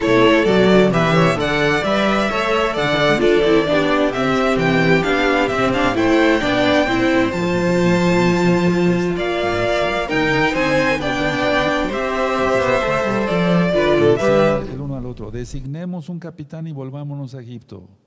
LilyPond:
<<
  \new Staff \with { instrumentName = "violin" } { \time 4/4 \tempo 4 = 131 cis''4 d''4 e''4 fis''4 | e''2 fis''4 d''4~ | d''4 e''4 g''4 f''4 | e''8 f''8 g''2. |
a''1 | f''2 g''4 gis''4 | g''2 e''2~ | e''4 d''2 e''4 | }
  \new Staff \with { instrumentName = "violin" } { \time 4/4 a'2 b'8 cis''8 d''4~ | d''4 cis''4 d''4 a'4 | g'1~ | g'4 c''4 d''4 c''4~ |
c''1 | d''2 ais'4 c''4 | d''2 c''2~ | c''2 b'8 a'8 b'4 | }
  \new Staff \with { instrumentName = "viola" } { \time 4/4 e'4 fis'4 g'4 a'4 | b'4 a'2 f'8 e'8 | d'4 c'2 d'4 | c'8 d'8 e'4 d'4 e'4 |
f'1~ | f'2 dis'2 | d'2 g'2 | a'2 f'4 g'4 | }
  \new Staff \with { instrumentName = "cello" } { \time 4/4 a4 fis4 e4 d4 | g4 a4 d4 d'8 c'8 | b4 c'4 e4 b4 | c'4 a4 b4 c'4 |
f1 | ais2 dis'4 c'4 | b2 c'4. b8 | a8 g8 f4 d4 g4 | }
>>